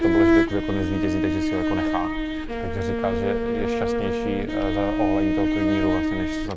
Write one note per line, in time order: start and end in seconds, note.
0.00 0.47 E4
0.47 2.47 D#4
2.47 4.47 A#3
4.47 6.47 D#4